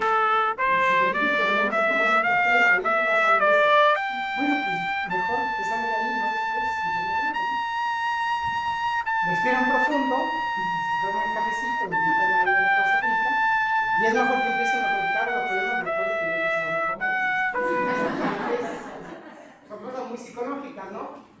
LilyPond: \new Staff \with { instrumentName = "trumpet" } { \time 4/4 \tempo 4 = 106 a'4 c''4 d''4 e''4 | f''4 e''4 d''4 g''4~ | g''4 a''2.~ | a''4 ais''2. |
a''4. ais''2~ ais''8~ | ais''4 a''4 g''4 a''4~ | a''4 g''2 fis''4 | e''2 fis''4 b'4 | }